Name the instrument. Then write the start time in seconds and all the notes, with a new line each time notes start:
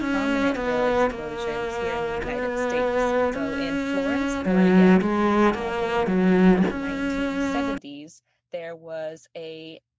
cello
0.00 C#4
0.55 B3
1.11 A#3
2.23 B3
3.33 C#4
4.45 F#3
5.01 G#3
5.54 A#3
6.07 F#3
6.70 C#4